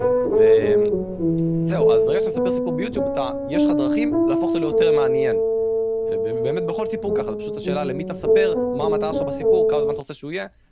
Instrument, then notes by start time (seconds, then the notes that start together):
tuba
0.00 B3
0.31 A3
0.62 G#3
0.90 F#3
1.18 E3
1.77 A3
2.34 B3
2.95 C#4
3.52 D4
4.12 E4
4.69 A3
7.07 G#3
7.64 F#3
8.25 A3
8.54 B3
8.80 G#3
9.11 C#4
9.40 A3